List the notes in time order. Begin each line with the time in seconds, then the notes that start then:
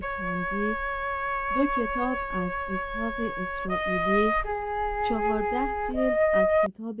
0.01 C#5
3.68 D#5
4.44 G#4
5.93 D#5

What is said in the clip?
کندی دو کتاب از اسحاق اسرائیلی چهارده جلد از کتاب